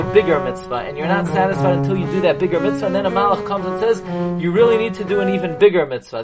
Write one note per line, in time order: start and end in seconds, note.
0.00 1.02 F#3
1.02 1.27 F3
1.28 1.53 D#3
1.54 2.04 C#3
2.04 2.54 G#3
2.54 2.80 C#4
2.80 3.05 C4
3.07 3.32 A#3
3.32 3.57 G#3
3.57 4.07 F#3
4.07 4.57 F3
4.58 5.08 F#3
5.09 5.60 B3